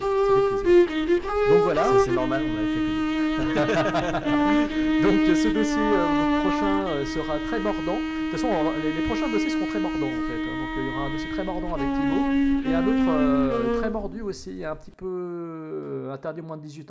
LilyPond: \new Staff \with { instrumentName = "viola" } { \time 4/4 \tempo 4 = 138 g'4. f'8 dis'8 f'16 g'16 gis'4 | g'8. f'16 dis'2.~ | dis'4.~ dis'16 d'4 dis'4~ dis'16~ | dis'8. d'2. dis'16~ |
dis'1~ | dis'1~ | dis'2. cis'4~ | cis'4 c'2 ais4 | }